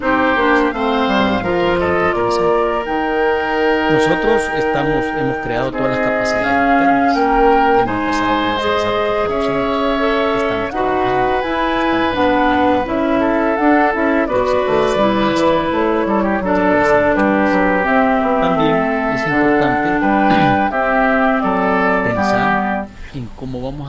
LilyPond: <<
  \new Staff \with { instrumentName = "flute" } { \time 4/4 \tempo 4 = 84 c''4 f''4. dis''8 d''4 | g''1 | dis''4 f''4 g''4 gis''4 | dis''4 e''2 fis''4 |
gis''4 fis''4 e''4 fis''8 e''8 | d''2 cis''4 d''4 | b'4 e''2 fis''4 | g''4 e''4 d''2 | }
  \new Staff \with { instrumentName = "oboe" } { \time 4/4 g'4 c''4 ais'8 a'8 ais'4~ | ais'1 | gis'2 ais'4 c''4~ | c''4 cis''2 b'4~ |
b'2~ b'8 a'4. | b'2~ b'8 a'16 g'16 a'4 | g'2 a'2 | b'4 g'4 a'4 g'4 | }
  \new Staff \with { instrumentName = "clarinet" } { \time 4/4 dis'8 d'8 c'4 f'2 | dis'1~ | dis'4 cis'2 dis'4 | gis'2 a'4 fis'4 |
e'4 d'4 e'4 d'8 e'8 | fis'4 e'2 d'4~ | d'4 c'2 d'4~ | d'4 c'2 b4 | }
  \new Staff \with { instrumentName = "bassoon" } { \time 4/4 c'8 ais8 a8 g8 f4 ais4 | dis1 | c'4 cis'4 ais4 gis4~ | gis4 cis'2 dis'4 |
e'4 b4 cis'4 d'8 cis'8 | b8 a8 g8 e8 a8 g8 fis8 d8 | g8 fis8 c'8 b8 a4 d4 | g4 c'4 fis4 g4 | }
>>